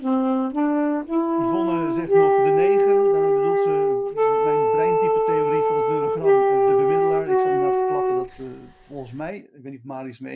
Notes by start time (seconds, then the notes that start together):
0.00 C4
0.52 D4
1.04 E4
2.06 G4
4.13 A4
6.20 G4
7.23 F#4